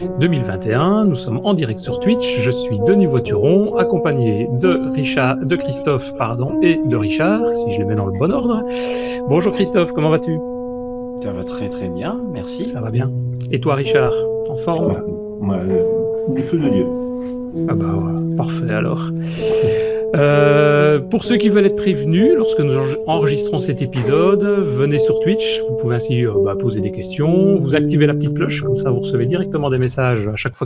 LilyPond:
\new Staff \with { instrumentName = "tuba" } { \time 4/4 \tempo 4 = 65 fis2 b4 ais8 gis8 | ais4 c'4 cis'4 dis'4 | ais4 b2.~ | b2 b,4 a4 |
gis4 a4 b4 e4~ | e4 a4 gis8 fis8 gis4 | a4 gis8 fis8 gis4 a4~ | a8 g8 fis8 e8 d4 g4 | }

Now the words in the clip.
2021, nous sommes en direct sur Twitch, je suis Denis Voituron, accompagné de, Richard, de Christophe pardon, et de Richard, si je les mets dans le bon ordre. Bonjour Christophe, comment vas-tu? Ça va très très bien, merci. Ça va bien. Et toi Richard, en forme? Du feu de Dieu. Ah bah parfait alors. Euh, pour ceux qui veulent être prévenus, lorsque nous enregistrons cet épisode, venez sur Twitch. Vous pouvez ainsi euh, bah, poser des questions. Vous activez la petite cloche, comme ça vous recevez directement des messages à chaque fois